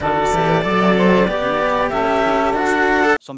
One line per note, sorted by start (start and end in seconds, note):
0.00 0.30 D3
0.00 0.33 F#4
0.00 0.62 A4
0.00 1.89 D5
0.32 0.64 E3
0.32 0.62 G4
0.62 1.27 F#3
0.62 1.25 A4
0.62 0.94 D5
0.97 1.29 C5
1.27 1.91 B3
1.27 2.55 G4
1.27 1.90 D5
1.89 2.53 C#4
1.89 3.17 A4
1.89 2.53 E5
2.53 3.17 D4
2.53 3.03 F#4
2.53 3.17 F#5
3.03 3.17 A4